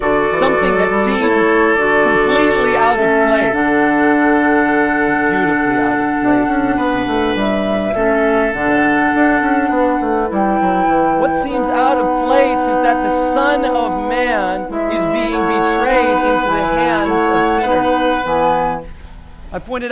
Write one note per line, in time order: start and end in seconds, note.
0.00 0.30 D3
0.00 1.17 F#4
0.00 6.76 A4
0.00 1.18 D5
0.30 0.60 E3
0.60 0.89 F#3
0.89 1.18 G3
1.18 1.75 A3
1.18 1.77 E4
1.18 1.74 C#5
1.74 2.93 D3
1.74 2.95 F#4
1.74 2.92 D5
2.93 3.52 A3
2.93 3.51 C#4
2.93 3.54 E5
3.51 6.17 D3
3.51 7.92 D4
3.51 7.36 F#5
6.22 6.47 D4
6.47 6.77 C#4
6.76 7.06 B3
6.76 7.94 B4
7.06 7.35 A3
7.35 7.94 G3
7.35 8.52 E5
7.94 8.52 A3
7.94 8.52 C#4
7.94 9.70 A4
8.52 9.11 D3
8.52 10.27 D4
8.52 10.29 F#5
9.14 9.40 D4
9.40 9.69 C#4
9.69 9.98 B3
9.69 15.29 B4
10.00 10.30 A3
10.27 10.60 G3
10.27 11.45 E4
10.34 11.47 G5
10.60 10.87 F#3
10.87 11.45 E3
11.46 14.69 B3
11.46 14.68 D#4
11.46 14.71 F#5
14.68 15.28 G#3
14.68 15.86 E4
14.68 15.30 E5
15.30 15.87 A3
15.30 15.88 C#5
15.30 16.48 F#5
15.87 16.46 B3
15.87 16.45 D#4
15.87 17.03 B4
16.45 17.05 E3
16.45 17.62 E4
16.45 17.06 G#5
17.03 17.62 A3
17.03 17.61 C#5
17.03 18.24 F#5
17.61 18.21 B3
17.61 18.21 D#4
17.61 18.79 B4
18.22 18.84 E3
18.22 18.81 B3
18.22 18.83 G#5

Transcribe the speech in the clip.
Something that seems completely out of place, but beautifully out of place when you see the whole mosaic put together, if you will. What seems out of place is that the Son of Man is being betrayed into the hands of sinners. I pointed